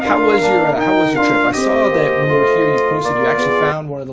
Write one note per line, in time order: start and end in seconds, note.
0.00 0.41 D4
0.00 0.41 F4
0.00 1.51 A#4
0.00 0.74 F5
0.41 0.77 A#3
0.41 0.76 D4
0.76 1.13 D#4
0.76 1.14 D#4
0.76 1.15 G5
1.15 1.54 D4
1.15 1.53 F4
1.15 1.52 F5
1.52 1.90 C4
1.52 2.27 G4
1.52 3.01 C5
1.52 3.00 D#5
1.90 2.27 A#3
2.27 3.03 A3
2.27 3.72 F4
3.01 3.36 A#3
3.01 3.38 A#4
3.01 3.72 D5
3.36 3.72 B3
3.36 3.72 G#4